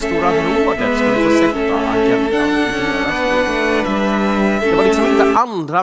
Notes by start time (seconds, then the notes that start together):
0.00 A3 C#4 A4 E5
0.77 G#3 B3 B4
1.16 E4
1.52 A3 C#4 A4
2.31 D4 F#5
2.70 C#4
3.09 B3 B4
3.46 A3
3.84 G3 E5
4.59 A3 C#4 A4
4.99 G4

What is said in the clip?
Stora rådet skulle få sätta agendan i deras liv. Det var liksom inte andra